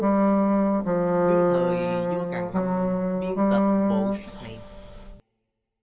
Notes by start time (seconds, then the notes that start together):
0.00 G3
0.84 F3
2.52 F#3
3.35 G3